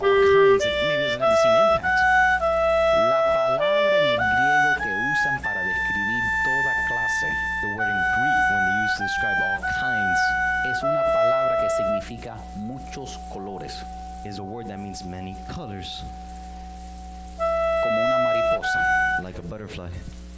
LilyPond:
\new Staff \with { instrumentName = "clarinet" } { \time 4/4 \tempo 4 = 100 g'4 d''4 e''4 fis''4 | e''2 d''4 fis''4 | gis''4 a''2.~ | a''4 fis''2 g''4 |
fis''2 e''2 | fis''1~ | fis''1~ | fis''4 e''2 fis''4 | }